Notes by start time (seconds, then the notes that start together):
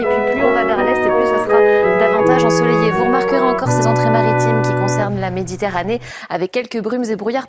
0.00 G#3 B3 B4 E5
0.40 A#3 C#4 F#4
0.75 B3 D#4 D#5
1.08 A#3 C#5
1.45 G#3 G#4 B4 D#5
1.83 F#3 E5
2.18 E3 C#5
2.90 F#3 F#4 A#4
3.30 E4
3.64 B2 D4 F#4 B4